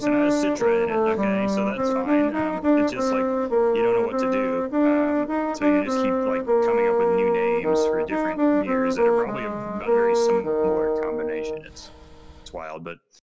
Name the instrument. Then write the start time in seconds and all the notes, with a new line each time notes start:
bassoon
0.00 D4
0.59 A#3
0.88 A3
1.16 G3
1.75 C4
2.05 D4
2.32 D#4
2.61 D4
2.95 C4
3.49 A#3
4.10 C4
4.71 D4
5.27 D#4
5.60 D4
5.85 C4
6.45 A#3
7.61 D#3
8.10 D#4
8.36 D4
8.66 C4
8.96 A#3
9.25 G#3
9.85 A#3
10.43 D#3